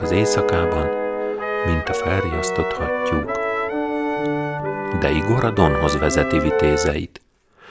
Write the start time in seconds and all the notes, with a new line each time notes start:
0.00 G#3 B3 D#4 G#4
1.37 G#4 B4 D#5
1.84 A#3 F#4 C#5 F#5
2.07 B4
2.29 F#3 A#4 E5
2.76 B3 B4 D5
3.22 C#4 E4 A4 E5
3.69 D4 F#5
4.16 D3
4.62 G3 G4 B4
5.52 G4 B4 D5
5.99 C4 C5 E5
6.43 A3 A4 F#5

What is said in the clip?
az éjszakában, mint a felriasztott hattyúk. De Igor a Donhoz vezeti vitézeit.